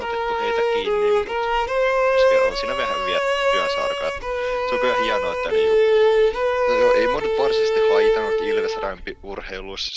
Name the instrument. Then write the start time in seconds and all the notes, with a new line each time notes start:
violin
0.00 A#4
0.84 G#4
1.27 A#4
1.67 C5
2.51 C#5
4.21 B4
5.50 A4
6.33 B4
7.19 A4